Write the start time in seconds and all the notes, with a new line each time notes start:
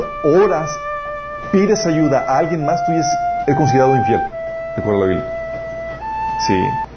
0.00 D5
1.72 E5
2.58 F5
3.44 G5
4.30 E5
5.99 A5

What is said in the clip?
oras, pides ayuda a alguien más, tú eres considerado infiel. Recuerda la Biblia. Sí.